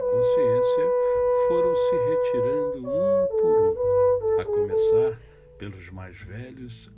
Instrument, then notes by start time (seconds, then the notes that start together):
horn
0.00 B4
2.84 C#5
3.30 A4
3.76 B4
4.21 A4
4.44 G#4
4.69 A4